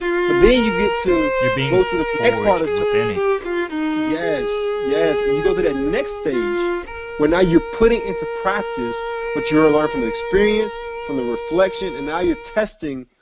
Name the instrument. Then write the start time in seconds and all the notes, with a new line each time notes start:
violin
0.00 F4
0.53 A#4
1.06 C5
1.58 A#4
2.65 G#4
3.14 G4
3.44 F4
3.69 D#4
4.20 G#4
6.31 F4
6.86 A#4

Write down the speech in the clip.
but then you get to You're being go through the next part of within it. Yes, yes. And you go to that next stage where now you're putting into practice what you learned from the experience, from the reflection, and now you're testing